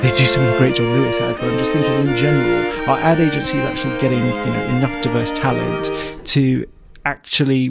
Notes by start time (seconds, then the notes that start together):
0.00 A3 F4 C5 F5
0.66 A#3 A#4 D5
1.36 C4 D#4 A4 D#5
2.03 D4 F4 A#4 F5
2.72 D#4 G5
3.10 D4
3.41 C4 C5
3.77 A#3
4.11 G#3 F5
4.77 A#3 D4 A#4
5.12 D#5
5.45 D#3 G4